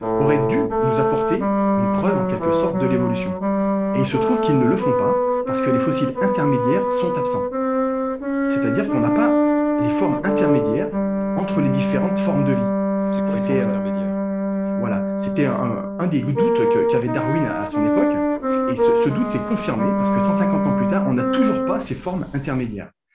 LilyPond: \new Staff \with { instrumentName = "bassoon" } { \time 4/4 \tempo 4 = 88 a,4 a4 g4 fis8 e8 | fis4 g4 a4 b4 | c'4 b2 c'4 | cis'4 d'2 d4 |
g1~ | g1 | ais4 dis'4 d'4 c'8 ais8 | gis4 g2 c'4 | }